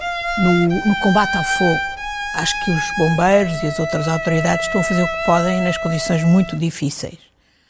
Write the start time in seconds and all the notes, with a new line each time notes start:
0.00 F5
0.70 G5
1.96 G#5
3.31 E5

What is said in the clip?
no, no combate ao fogo. Acho que os bombeiros e as outras autoridades estão a fazer o que podem nas condições muito difíceis.